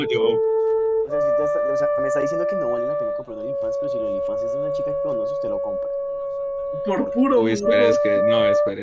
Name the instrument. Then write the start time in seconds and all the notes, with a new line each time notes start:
horn
0.00 A4
1.09 D5
3.26 C#5
7.63 D5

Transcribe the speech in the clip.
no, yo. O sea, si ya está- o sea, me está diciendo que no vale la pena comprar un OnlyFans, pero si el OnlyFans es de una chica que conoce, usted lo compra. Por puro. Uy, espera, es que. No, espera,